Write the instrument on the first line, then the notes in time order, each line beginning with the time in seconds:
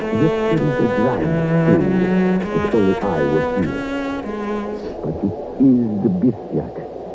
cello
0.00 A3
0.57 B3
1.23 E3
1.79 F#3
2.43 G#3
2.71 A#3
3.02 B3
3.65 C#4
4.23 G#3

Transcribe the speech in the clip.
Yet there is a dryness, too, that only I would here. But it is the Bisiach,